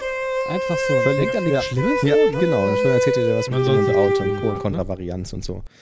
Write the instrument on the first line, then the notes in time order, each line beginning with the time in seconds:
violin
0.00 C5
1.76 B4
2.05 A4
2.33 B4
3.51 G4